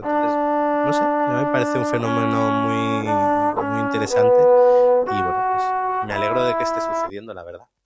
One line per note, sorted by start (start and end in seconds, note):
0.03 2.03 D4
2.03 3.05 C#4
3.05 3.55 D4
3.60 4.09 C#4
4.09 5.06 B3
5.06 6.07 F#4
6.12 7.10 E4